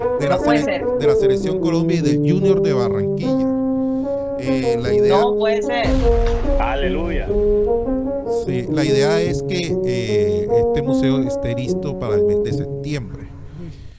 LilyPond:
\new Staff \with { instrumentName = "tuba" } { \time 4/4 \tempo 4 = 149 b8 cis'8 d'8 cis'8 b8 a8 g8 fis8 | e4 d4 g2 | c'2 cis'4 c'8 ais8 | gis2 cis'8 c'8 ais4 |
cis'4 fis4 gis4 ais8 c'8 | cis'8 ais8 fis8 dis8 gis4 cis4 | fis4 gis4 ais4 c'4 | cis'4 fis4 gis4 cis4 | }